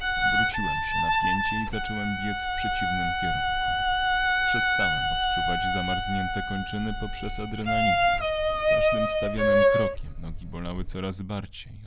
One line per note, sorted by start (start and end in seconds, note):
0.00 0.53 F#5
0.53 1.68 A5
1.72 7.63 F#5
7.65 8.20 F5
8.20 9.35 D#5
9.37 9.95 C#5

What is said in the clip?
Obróciłem się na pięcie i zacząłem biec w przeciwnym kierunku. Przestałem odczuwać zamarznięte kończyny poprzez adrenalinę. Z każdym stawianym krokiem nogi bolały coraz bardziej.